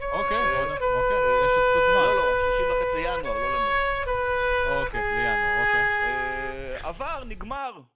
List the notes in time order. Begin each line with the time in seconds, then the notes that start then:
0.00 C#5
0.80 B4
3.24 C#5
4.06 B4
4.93 G#4